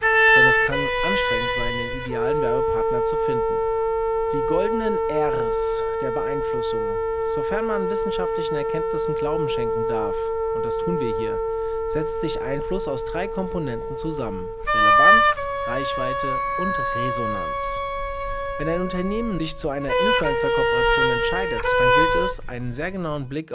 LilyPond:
\new Staff \with { instrumentName = "oboe" } { \time 4/4 \tempo 4 = 86 a'4 b'2 a'4~ | a'1~ | a'1~ | a'1~ |
a'1~ | a'4 d''4 cis''2~ | cis''1~ | cis''8 b'8 ais'2 b'4 | }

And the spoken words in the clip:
Denn es kann anstrengend sein, den idealen Werbepartner zu finden. Die goldenen Rs der Beeinflussung, sofern man wissenschaftlichen Erkenntnissen Glauben schenken darf, und das tun wir hier, setzt sich Einfluss aus drei Komponenten zusammen: Relevanz, Reichweite und Resonanz. Wenn ein Unternehmen sich zu einer Influencer-Kooperation entscheidet, dann gilt es, einen sehr genauen Blick